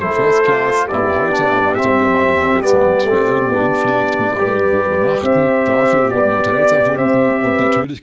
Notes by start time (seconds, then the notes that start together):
0.00 A3 E4 A4 C5
0.45 F4
0.86 B3 E4 G4 D5
1.31 D4
1.74 C4 E5
2.61 G3 B3 D5
3.03 A3 C4
3.48 B3 D4
4.34 G3 G4 B4
5.22 C4 C5 E5
6.10 B3 D5
6.96 C4 C5 E5
7.43 B4